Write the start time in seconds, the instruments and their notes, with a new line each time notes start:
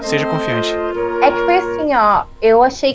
0.00 bassoon A3, clarinet C4, oboe C5, flute D#5
0.47 clarinet F4
0.93 bassoon A#3, oboe A#4, flute C#5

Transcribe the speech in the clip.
Seja confiante. É que foi assim, ó. Eu achei